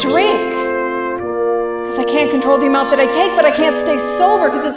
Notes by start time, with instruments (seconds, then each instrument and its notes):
0.00 tuba A3, trombone C4, horn F4, trumpet C5
1.19 trombone A#3, tuba A#3, trumpet D5
2.35 trombone F4, horn A#4
3.55 tuba B3, trombone G#4, horn D5